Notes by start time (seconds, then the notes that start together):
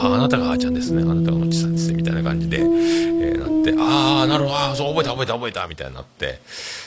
0.00 B3
0.86 E3
2.56 E4
3.45 D#4
4.31 C#4